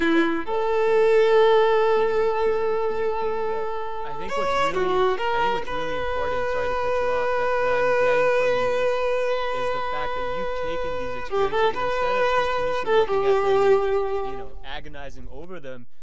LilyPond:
\new Staff \with { instrumentName = "violin" } { \time 4/4 \tempo 4 = 133 e'4 a'2.~ | a'1~ | a'4. cis''4 fis'4 ais'8~ | ais'8 b'2.~ b'8~ |
b'1~ | b'1~ | b'4 g'8 a'8 b'2~ | b'8 a'8 g'2. | }